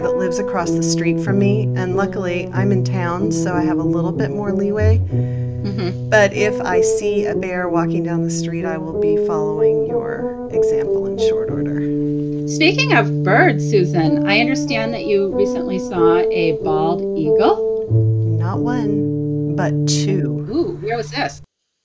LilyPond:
\new Staff \with { instrumentName = "tuba" } { \time 4/4 \tempo 4 = 94 b4 e4 b,4 fis4 | b,4 e8 dis8 e8 cis8 fis8 fis,8 | b,2 b8 a8 gis8 fis8 | e4. fis8 gis4 a8 ais8 |
b8 a8 g8 a8 d2~ | d2 d'4 cis'4 | b4 a4 g4 a4 | a,4 d2. | }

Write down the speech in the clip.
that lives across the street from me, and luckily I'm in town, so I have a little bit more leeway. Mhm. But if I see a bear walking down the street, I will be following your example in short order. Speaking of birds, Susan, I understand that you recently saw a bald eagle. Not one, but oh, two. Ooh, where was this?